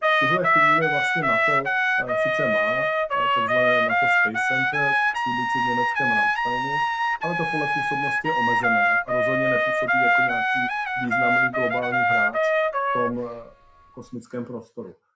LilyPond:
\new Staff \with { instrumentName = "trumpet" } { \time 4/4 \tempo 4 = 146 dis''4 e''4 fis''4 e''4 | fis''4 dis''2~ dis''8 cis''8~ | cis''8 dis''4 f''4 fis''4 gis''8~ | gis''8 ais''2 gis''4 ais''8~ |
ais''4. gis''2~ gis''8 | ais''4 f''4 dis''2 | f''4 fis''4 gis''8 fis''8 f''4 | dis''8 f''16 fis''16 f''4 dis''4 cis''4 | }